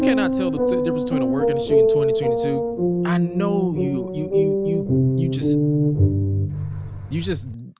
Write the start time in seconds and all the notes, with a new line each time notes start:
0.00 C4
0.56 B3
1.11 C4
1.39 A#3
1.68 A3
2.22 A#3
2.77 F3
3.76 F#3
4.30 G3
4.88 C3
5.40 D3
5.96 G2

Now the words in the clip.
cannot tell the t- difference between a work and a shoot in 2022, I know you you you you you just you just